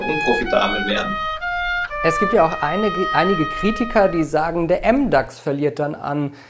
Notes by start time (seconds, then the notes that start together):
0.00 G#5
0.45 F#5
0.93 D#5
1.40 F5
1.89 D5
2.36 D#5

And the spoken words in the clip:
unprofitabel werden. Es gibt ja auch einige, einige Kritiker, die sagen, der MDAX verliert dann an